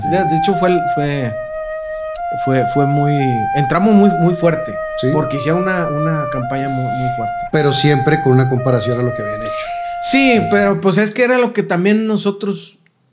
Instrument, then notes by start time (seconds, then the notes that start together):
flute
0.00 G5
0.52 F5
1.10 D#5
2.16 F5
3.19 G5
3.77 F5
4.29 D#5
5.35 D5
6.41 F5
7.50 G5
8.56 D#5
9.63 F5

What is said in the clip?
sí. de, de hecho, fue, fue, fue, fue muy. Entramos muy, muy fuerte. Sí. porque hicieron una, una campaña muy, muy fuerte. Pero siempre con una comparación a lo que habían hecho. Sí, pero pues es que era lo que también nosotros